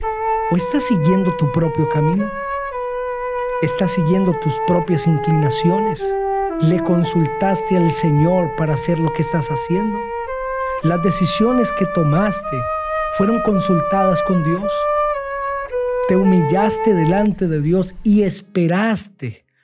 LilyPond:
\new Staff \with { instrumentName = "flute" } { \time 4/4 \tempo 4 = 111 a'4 b'2 ais'4 | cis''4 b'2. | a'4 gis'4 a'4 g'4 | e'4 a'2. |
ais'2. c''4 | d''2. dis''4~ | dis''4 d''4. cis''8 d''4 | cis''4 b'4 a'2 | }